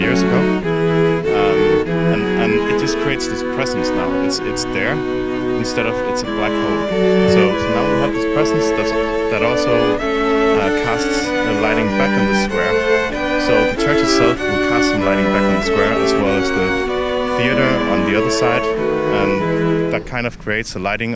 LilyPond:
<<
  \new Staff \with { instrumentName = "violin" } { \time 4/4 \tempo 4 = 96 fis'4 gis'4 a'4 gis'4~ | gis'4 fis'2.~ | fis'2 d''2~ | d''4 cis''2 d''4 |
e''4 fis''2 g''4 | fis''4 g''4 e''4 fis''4 | e''2 fis''4 d''4~ | d''4 cis''4 b'2 | }
  \new Staff \with { instrumentName = "violin" } { \time 4/4 cis'8 dis'8 e'4 fis'4 e'4~ | e'2 dis'8 cis'8 dis'4~ | dis'2 e'4 a'4 | b'4 a'2~ a'8 gis'8 |
a'2 b'2 | c''4 b'4 a'8 g'8 fis'4 | b'4 a'8 g'8 fis'2 | e'2 fis'4 e'4 | }
  \new Staff \with { instrumentName = "viola" } { \time 4/4 a4 b2.~ | b1~ | b2. fis'4 | e'2. d'4 |
cis'4 d'2. | a'4 d'4 e'4 d'4~ | d'4 cis'2 b4~ | b4 a2 gis4 | }
  \new Staff \with { instrumentName = "cello" } { \time 4/4 fis4 e4 dis4 e8 fis8 | gis8 a8 b2 b,4~ | b,4 b4 gis4 fis4 | gis4 a2 b4 |
a4 d'8 cis'8 b8 a8 g4 | a4 b4 cis'4 d'4 | g4 a4 ais4 b4 | gis4 a4 dis4 e4 | }
>>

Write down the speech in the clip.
years ago, um, and and it just creates this presence now. It's it's there, instead of it's a black hole. So so now we have this presence that's that also uh, casts uh, lighting back on the square. So the church itself will cast some lighting back on the square, as well as the theater on the other side, and that kind of creates a lighting